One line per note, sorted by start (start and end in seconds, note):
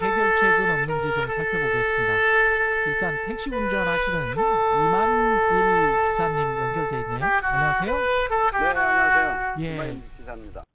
0.00 0.88 A4
0.88 1.27 A#4
1.27 3.46 A4
3.51 4.36 B4
4.36 7.20 A4
7.20 7.42 G4
7.42 7.85 F#4
7.86 8.29 B4
8.29 8.51 A4
8.52 8.74 G4
8.74 9.62 F#4